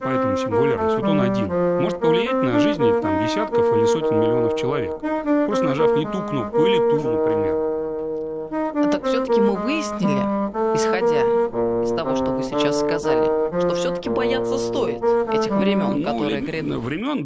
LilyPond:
\new Staff \with { instrumentName = "bassoon" } { \time 4/4 \tempo 4 = 120 c'4 ais8 a8 g4 f4 | ais8 c'8 d'8 ais8 dis'4 ais4 | dis2 dis'8 d'8 c'8 ais8 | gis4 ais4 dis2~ |
dis4 dis'8 d'8 c'8 ais8 gis4 | g4 a4 ais4 ais,4 | c4 d4 dis4 f4 | ais,2 ais8 a8 g4 | }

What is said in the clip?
поэтому сингулярность, вот он один, может повлиять на жизни там, десятков или сотен миллионов человек, просто нажав не ту кнопку или ту, например. А так все-таки мы выяснили, исходя из того, что вы сейчас сказали, что все-таки бояться стоит этих времен, ну, которые грядут. Времен,